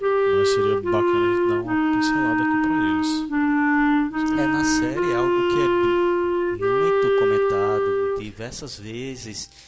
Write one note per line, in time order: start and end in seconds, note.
0.00 0.82 G4
0.83 1.64 F4
1.64 3.28 D#4
3.28 4.10 D4
4.10 4.92 D#4
4.93 6.58 F4
6.58 8.22 G4